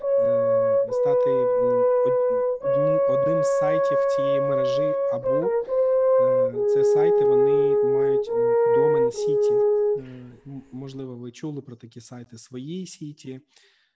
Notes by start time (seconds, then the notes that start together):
0.00 C#5
0.88 B4
2.61 C#5
5.23 C5
5.42 A#4
5.67 C5
6.53 G#4
8.26 A#4
9.14 G#4